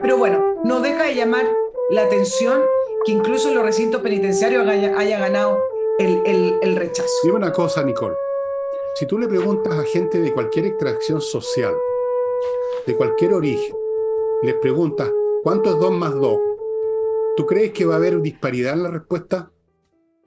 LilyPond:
\new Staff \with { instrumentName = "horn" } { \time 4/4 \tempo 4 = 105 g'4 e'4 a'4 b'4 | c''4 a'2 g'4~ | g'4 c''4 a'2 | b'4 cis''2. |
a'1 | b'2~ b'8 a'4 gis'8 | a'2 gis'4 a'4 | gis'4 a'2 gis'4 | }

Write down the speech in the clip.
Pero bueno, no deja de llamar la atención que incluso en los recintos penitenciarios haya, ganado el, el, el rechazo. Dime una cosa, Nicole. Si tú le preguntas a gente de cualquier extracción social, de cualquier origen, les preguntas, ¿cuánto es 2 más 2? ¿Tú crees que va a haber disparidad en la respuesta?